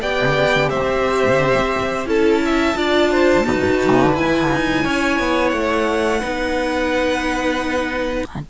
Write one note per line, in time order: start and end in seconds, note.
0.00 0.69 B3
0.00 2.05 G4
0.00 0.69 D5
0.00 0.69 G5
0.69 2.06 C4
0.69 2.07 C5
0.69 2.07 E5
2.05 2.75 C#4
2.05 2.74 E4
2.05 2.42 A4
2.05 4.15 A5
2.45 2.77 E5
2.75 3.44 D4
2.75 3.44 F4
2.75 3.11 D5
3.11 3.45 C5
3.44 4.13 D#4
3.44 4.13 F#4
3.44 4.83 B4
4.14 4.48 E4
4.14 6.21 E4
4.14 5.49 G#5
4.51 4.84 D#4
4.83 5.19 C#4
4.83 6.19 C#5
5.19 5.52 B3
5.49 6.21 A3
5.49 8.25 F#5
6.19 8.25 B3
6.19 8.25 D#4
6.19 8.25 B4